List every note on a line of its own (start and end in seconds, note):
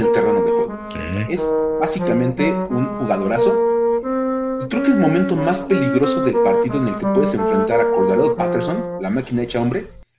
0.00 0.66 A#3
0.66 1.33 G#3
1.35 1.98 D#3
1.98 2.31 F3
2.37 2.68 F#3
2.68 3.35 G#3
3.35 4.01 A#3
4.01 4.68 C4
4.70 5.33 C#4
5.33 5.67 C#3
5.67 6.01 C#4
6.01 6.32 C4
6.32 6.65 A#3
6.68 7.01 G#3
7.01 7.34 G3
7.36 7.68 A3
7.68 8.35 A#3
8.36 9.03 F3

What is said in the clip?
el terreno de juego. Es básicamente un jugadorazo. Y creo que el momento más peligroso del partido en el que puedes enfrentar a Cordarell Patterson, la máquina hecha hombre,